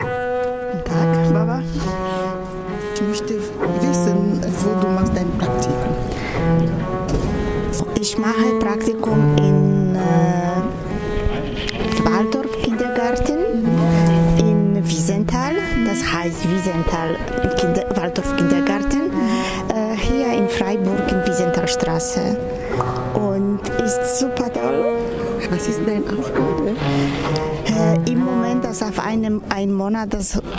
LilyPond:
\new Staff \with { instrumentName = "double bass" } { \time 4/4 \tempo 4 = 66 b4 e4 fis4 gis4 | f4 fis4 b,4 e8 fis8 | gis4 a4 d4 e8 fis8 | gis4 a4 b4 e4~ |
e4 e'4 dis'4 b4 | cis'4 fis4 ais4 b4~ | b4 b,4 b4 ais4 | gis4 dis8 cis8 dis8 e8 fis4 | }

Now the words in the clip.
Guten Tag, Baba. Ich möchte wissen, wo du machst dein Praktikum. Ich mache Praktikum in äh, Waldorf Kindergarten in Wiesenthal. Das heißt Wiesenthal Kinder, Waldorf Kindergarten. Äh, hier in Freiburg in Wiesenthalstraße. Und ist super toll. Was ist deine Aufgabe? Äh, Im Moment, das auf einem ein Monat, das